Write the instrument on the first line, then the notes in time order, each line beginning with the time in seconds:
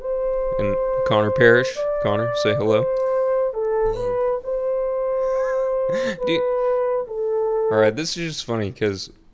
horn
0.00 C5
1.76 D5
2.65 C5
3.53 A4
3.95 B4
4.43 C5
6.18 B4
7.07 A4